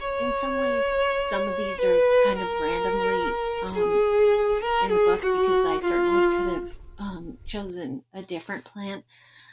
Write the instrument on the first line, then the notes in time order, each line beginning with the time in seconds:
violin
0.00 C#5
1.78 B4
2.35 A#4
3.74 G#4
4.61 A#4
4.89 G#4
5.23 F#4
5.81 F4